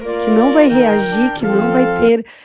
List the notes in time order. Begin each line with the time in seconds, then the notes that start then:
0.00 A#3 F4 A#4 D5
0.69 D#3 D#4 G5
1.07 D4
1.41 F3 C4 A4 F5